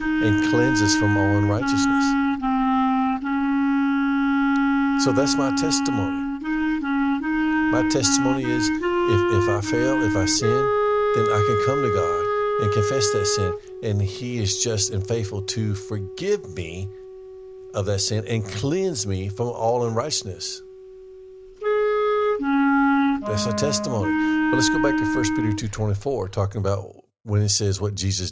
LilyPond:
\new Staff \with { instrumentName = "clarinet" } { \time 4/4 \tempo 4 = 75 dis'2 cis'4 c'4 | cis'1 | dis'8 cis'8 dis'4 cis'8 dis'8 f'4 | dis'4 gis'2.~ |
gis'4 fis'2.~ | fis'1~ | fis'2. gis'4 | cis'4 gis4 dis'2 | }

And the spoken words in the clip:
and cleanse us from all unrighteousness. So that's my testimony. My testimony is if, if I fail, if I sin, then I can come to God and confess that sin. And He is just and faithful to forgive me of that sin and cleanse me from all unrighteousness. That's a testimony. But let's go back to 1 Peter 2.24, talking about when it says what Jesus